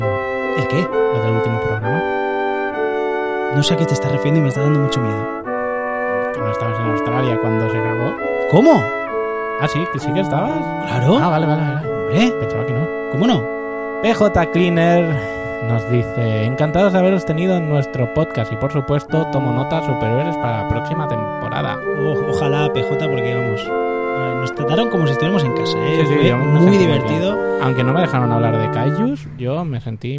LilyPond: <<
  \new Staff \with { instrumentName = "trumpet" } { \time 4/4 \tempo 4 = 66 e''4 fis''4 g''4 fis''4 | e''2 d''4 cis''4 | b'4 e''4 cis''4 fis''4~ | fis''4 e''2.~ |
e''1~ | e''4 fis''2 d''4~ | d''4 e''4 f''4 d''4 | c''2 ais'4 a'4 | }
  \new Staff \with { instrumentName = "horn" } { \time 4/4 g'4 a'4 g'4 fis'4 | b'4 e'4 b'4. a'8~ | a'4 gis'4 a'2~ | a'1~ |
a'1~ | a'1 | g'2 f'2 | g'4 d'4. e'8 fis'4 | }
  \new Staff \with { instrumentName = "trombone" } { \time 4/4 c'2 d'2~ | d'4 cis'4 fis'4 e'4~ | e'8 d'16 cis'16 b8 e'4. d'4~ | d'4 cis'2.~ |
cis'1~ | cis'4 d'2~ d'8. c'16 | ais2 c'4 ais4~ | ais4 a4 ais8 c'8 d'4 | }
  \new Staff \with { instrumentName = "tuba" } { \time 4/4 c'8 b8 a4 b4 a4 | g4 a4 b4 cis'8 d'8 | e'4 cis'4 a4 d8 e8 | fis8 d8 a2.~ |
a1~ | a4 d2 fis4 | g2 a4 ais4 | e4 fis4 g4 d4 | }
>>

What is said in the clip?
no? ¿el qué? Lo del último programa. No sé a qué te estás refiriendo y me está dando mucho miedo. Que no estabas en Australia cuando se grabó. ¿Cómo? Ah, sí, que sí que estabas. Claro. Ah, vale, vale, vale. Hombre, Pensaba que no. ¿cómo no? PJ Cleaner nos dice, encantados de haberos tenido en nuestro podcast y por supuesto tomo nota superhéroes para la próxima temporada. Ojalá PJ, porque vamos, nos trataron como si estuviéramos en casa, ¿eh? Sí, sí, Fue yo me muy divertido. Aunque no me dejaron hablar de Kaijus, yo me sentí